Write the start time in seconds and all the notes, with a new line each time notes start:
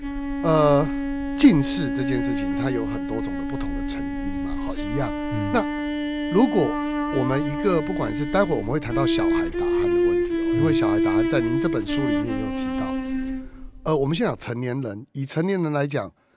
0.00 C#4
4.75 D4
8.90 E4
9.53 F4
10.30 E4
11.86 D4
12.26 C4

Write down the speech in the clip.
呃，近视这件事情，它有很多种的不同的成因嘛，好，一样。嗯那如果我们一个不管是待会我们会谈到小孩打鼾的问题哦，因为小孩打鼾在您这本书里面也有提到。呃，我们先讲成年人，以成年人来讲，